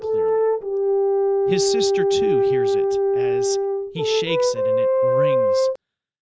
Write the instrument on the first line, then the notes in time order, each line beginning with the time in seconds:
horn
0.00 A4
0.61 G4
3.96 A4
4.25 B4
4.55 C5